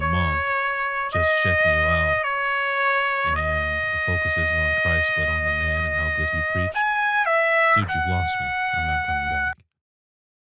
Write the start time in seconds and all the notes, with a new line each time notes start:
0.00 C#5
1.12 D#5
2.23 C#5
3.35 D#5
6.74 G#5
7.25 E5
7.88 F#5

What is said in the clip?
month just checking you out and the focus isn't on Christ but on the man and how good he preached, dude, you've lost me. I'm not coming back.